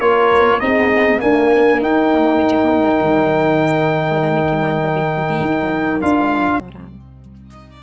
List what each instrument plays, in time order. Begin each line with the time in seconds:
0.00 tuba A#3, trombone F4, horn A#4, trumpet C#5
0.59 tuba C4, trombone D#4, horn G#4, trumpet D#5
1.20 trombone A#3, tuba D4, horn A#4, trumpet G#5
1.80 trombone D#4, tuba D#4, trumpet G5
3.00 tuba D#3
5.40 tuba D#4
6.01 tuba D4, trombone F4, trumpet F5